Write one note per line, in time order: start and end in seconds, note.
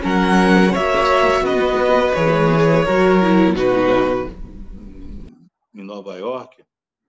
0.00 0.74 F#3
0.00 0.71 C#4
0.00 0.71 A#4
0.00 0.74 F#5
0.71 1.41 A#3
0.71 2.15 F#4
0.71 1.42 C#5
0.71 1.45 E5
1.41 2.11 B3
1.41 2.84 B4
1.41 2.14 D#5
2.14 2.86 E3
2.14 2.86 G#4
2.14 3.55 C#5
2.84 3.54 F#3
2.84 3.21 F#4
2.84 3.55 A#4
3.21 3.56 E4
3.54 4.25 B2
3.54 4.26 D#4
3.54 4.26 F#4
3.54 4.29 B4